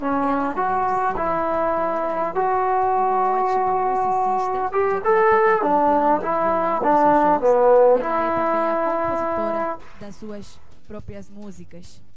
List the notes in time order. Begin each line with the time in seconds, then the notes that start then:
0.00 C#4
0.56 F#4
1.17 E4
2.34 F#4
4.72 G4
5.04 A4
5.62 D4
6.22 E4
6.83 D4
7.40 B3
8.00 E4